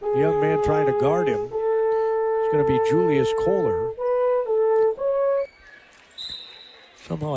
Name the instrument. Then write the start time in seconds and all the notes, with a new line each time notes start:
horn
0.01 G#4
1.51 A4
3.97 B4
4.46 A4
4.97 C#5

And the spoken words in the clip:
the young man trying to guard him. It's going to be Julius Kohler. Somehow